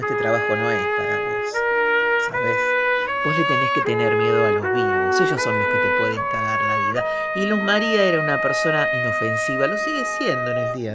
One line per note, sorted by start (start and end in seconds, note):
0.02 1.53 G#4
1.53 2.30 A#4
2.32 3.07 B4
3.07 3.84 C#5
3.85 4.62 G#4
4.63 5.36 F#4
5.36 6.13 B4
6.16 6.93 C#5
6.94 10.78 D#5